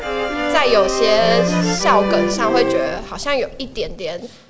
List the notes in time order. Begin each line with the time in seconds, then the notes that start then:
0.00 C4 G#4 D5 F5
0.30 B3 D4
0.60 C4 G4 D#5
0.91 C5
1.19 F3 G#4 D5
1.46 D4 B4 D#5
1.62 A4 F5
1.78 G3 G4 B4 D5
2.08 F4
2.35 C3 E4 G4
2.41 C5